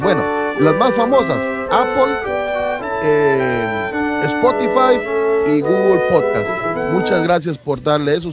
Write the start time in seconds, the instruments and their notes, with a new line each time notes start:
0.00 tuba D4, trombone F#4, horn A4, trumpet D5
0.55 tuba G3, trombone G4, horn B4
1.11 tuba C4, horn C5, trumpet E5
1.66 tuba B3, trombone A4, trumpet F#5
1.97 tuba A3
2.21 tuba B3, trombone G4, horn D5, trumpet G5
2.54 trombone F#4
2.79 tuba C#4, trombone E4, horn A4, trumpet A5
3.38 trumpet G5
3.91 tuba D4, trombone D4, trumpet F#5
4.47 tuba G#3, horn B4, trumpet E5
5.03 tuba A3, trombone C#4, horn A4
5.59 trombone B3, horn F#4, trumpet D#5
6.17 tuba G#3, horn B4, trumpet E5
6.44 tuba F#3, trombone E4, horn A4
6.59 tuba E3, horn G#4
6.73 tuba B3, horn A4, trumpet F#5
7.01 trombone D#4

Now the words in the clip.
Bueno, las más famosas: Apple, eh, Spotify y Google Podcast. Muchas gracias por darle eso.